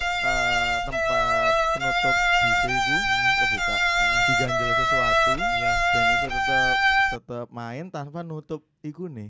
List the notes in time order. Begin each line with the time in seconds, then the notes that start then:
0.00 F5
0.92 E5
1.79 F5
2.68 G5
3.57 F5
4.47 E5
5.37 F5
6.29 G5